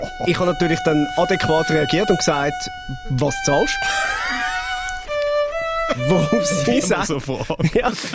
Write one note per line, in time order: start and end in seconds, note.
0.00 3.26 F#5
3.26 4.16 G5
4.16 5.07 F#5
5.07 5.51 D5
5.51 5.96 E5
5.98 6.88 D5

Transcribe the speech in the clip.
ich habe natürlich dann adäquat reagiert und gesagt, was zahlst Worauf sie Immer sagt, so vor. ja,